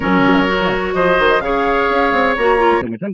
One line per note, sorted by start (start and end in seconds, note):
0.00 0.94 F#3
0.00 0.47 C#4
0.00 0.94 A#4
0.00 0.94 C#5
0.47 1.41 F#4
0.94 1.18 F3
0.94 1.42 C5
0.94 1.40 D#5
1.18 1.39 D#3
1.39 1.87 C#3
1.39 2.37 G#4
1.39 2.82 C#5
1.39 2.35 F5
1.89 2.12 C#4
2.12 2.36 C4
2.37 2.82 A#3
2.37 2.57 F#4
2.37 2.82 A#5
2.57 2.81 F4